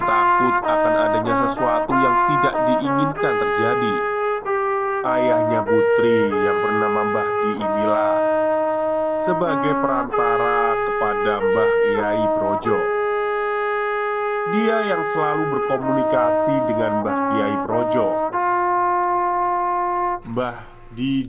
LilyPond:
\new Staff \with { instrumentName = "trombone" } { \time 4/4 \tempo 4 = 95 f'4 dis'4 cis'8 dis'8 f'4 | dis'8 cis'8 gis'2 g'4 | dis'4 ais'4 gis'2 | dis'2. cis'4 |
gis'2 ais'4 dis'4 | gis'1~ | gis'4 dis'2 cis'4 | dis'4 f'2. | }